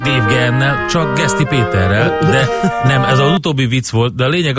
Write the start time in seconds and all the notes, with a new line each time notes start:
0.00 C4 D#4 G4 D#5
0.23 A#3
0.48 G#3 G#4
0.75 F4
0.97 G3 G4 A#4
1.44 F3 G#4 C5 F5
1.73 D5
1.94 D#3 A#4 D#5 G5
2.45 A#3 F5
2.69 D5
2.90 G3 G5
3.16 G#4 F5